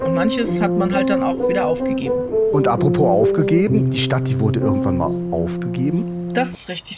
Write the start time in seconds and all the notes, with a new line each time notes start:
0.00 C4
0.46 F3
0.91 C4
1.39 B3
1.79 C4
2.05 B3
2.30 A3
2.50 G3
2.77 F3
3.17 G3
3.68 C3
4.59 C4
5.03 F3